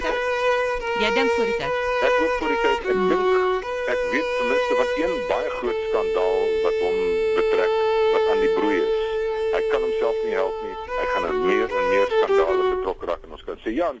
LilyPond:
\new Staff \with { instrumentName = "violin" } { \time 4/4 \tempo 4 = 149 b'2 ais'2 | b'2 ais'4 fis'4~ | fis'4 b'2.~ | b'2 a'2~ |
a'1~ | a'1~ | a'2. b'4 | fis'4 b'4 a'8 g'8 fis'4 | }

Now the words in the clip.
tyd? Jy dink voor die tyd? Ek hoop voor die tyd. Ek mm. dink ek weet ten minste van een baie groot skandaal wat hom betrek wat aan die broei is. Hy kan homself nie help nie. Hy gaan in meer en meer skandale betrokke raak en ons kan sê ja, en